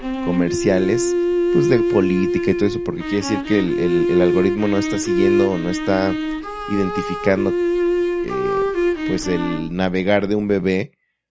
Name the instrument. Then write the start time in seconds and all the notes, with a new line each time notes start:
viola
0.00 C4
0.46 F4
3.00 D#4
3.20 C#4
3.44 D#4
3.67 F4
4.58 D#4
5.05 F4
5.50 D#4
6.43 G#4
7.36 F4
8.28 G4
8.74 F4
8.96 D#4
9.23 D4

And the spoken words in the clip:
comerciales, pues de política y todo eso, porque quiere decir que el, el, algoritmo no está siguiendo o no está identificando, eh, pues el navegar de un bebé,